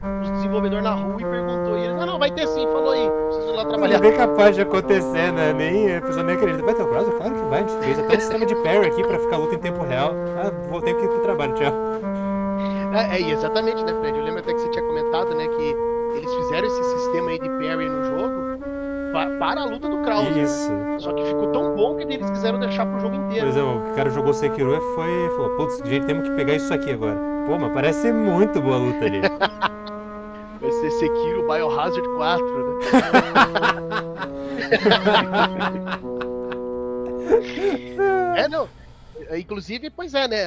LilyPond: \new Staff \with { instrumentName = "bassoon" } { \time 4/4 \tempo 4 = 50 g4 f4 dis4 d4 | c4 c'8 ais8 a4 ais4 | f4 ais8 a8 g4 a4 | ais4. b4 c'4 cis'8~ |
cis'8 d'4 d4 g4 a8~ | a8 b4 cis'4 d'4.~ | d'8 gis4 ais4 b4 e8~ | e8 cis8 fis4 b,2 | }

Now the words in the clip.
os desenvolvedores na rua e perguntou. E eles, ah, não, vai ter sim, falou aí, preciso ir lá Mas é trabalhar. bem capaz de acontecer, né? Nem, a pessoa nem acredita. Vai ter o Krauser? Claro que vai. A gente fez até um sistema de parry aqui pra ficar luta em tempo real. Ah, vou ter que ir pro trabalho, tchau. É, é, exatamente, né, Fred? Eu lembro até que você tinha comentado, né, que eles fizeram esse sistema aí de parry no jogo pa- para a luta do Krauser, né? Isso. Só que ficou tão bom que eles quiseram deixar pro jogo inteiro. Pois é, o cara jogou Sekiro e foi falou, putz, gente, temos que pegar isso aqui agora. Pô, mas parece muito boa a luta ali. Vai ser Sekiro Biohazard 4, né? é, não. É, Inclusive, pois é, né?